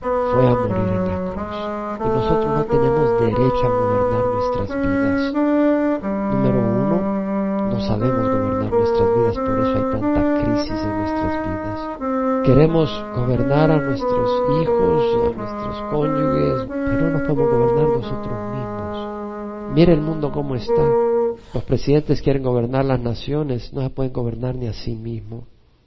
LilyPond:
\new Staff \with { instrumentName = "bassoon" } { \time 4/4 \tempo 4 = 90 b4 fis4 gis4 a4 | ais4 b2 cis'4 | d'4 g2. | c'4 ais4 c'4 d'4 |
dis'2 c'4 gis4 | cis'4 b4 ais4 gis4 | c'4 cis'4 ais4 gis4~ | gis2. ais4 | }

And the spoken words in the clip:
Fue a morir en la cruz. Y nosotros no tenemos derecho a gobernar nuestras vidas. Número uno, no sabemos gobernar nuestras vidas, por eso hay tanta crisis en nuestras vidas. Queremos gobernar a nuestros hijos, a nuestros cónyuges, pero no nos podemos gobernar nosotros mismos. Mire el mundo cómo está. Los presidentes quieren gobernar las naciones, no se pueden gobernar ni a sí mismos.